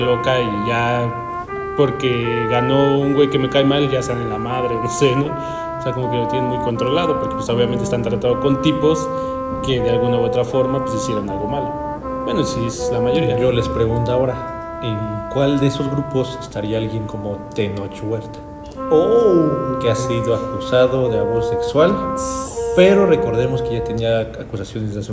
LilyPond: \new Staff \with { instrumentName = "trombone" } { \time 4/4 \tempo 4 = 80 f'2 g'4 a'4 | g'2 f'4 e'4 | d'4 c'4 g4 c'4~ | c'4 b4 c'4 d'4 |
c'4 b4 c'8 d'8 e'4~ | e'2 d'2~ | d'4 c'2. | ais4 c'4 ais2 | }